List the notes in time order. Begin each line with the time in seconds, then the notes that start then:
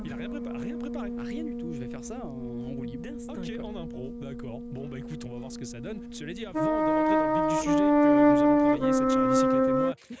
0.00 A#3
6.53 D#4
7.64 D4
8.79 C4